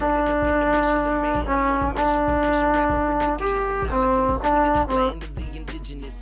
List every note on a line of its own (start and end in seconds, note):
0.00 1.45 D4
1.45 1.94 C#4
1.96 3.40 D4
3.40 3.88 G4
3.90 4.39 C4
4.42 4.87 D4
4.87 5.12 C4